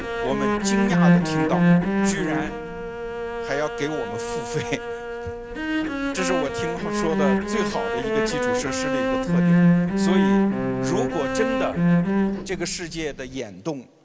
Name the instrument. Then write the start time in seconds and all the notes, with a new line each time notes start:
cello
0.00 A#3
0.30 G#3
0.61 G3
0.90 F3
1.21 D#3
1.50 F3
1.84 G3
2.15 D#3
2.47 A#3
5.55 D#4
5.87 C#4
6.16 C4
6.46 A#3
6.80 G#3
7.10 G3
7.42 G#3
7.72 A#3
8.02 A3
8.30 B3
8.66 C4
9.26 F3
9.89 G3
10.50 C3
11.10 C4
11.75 F3
12.04 G3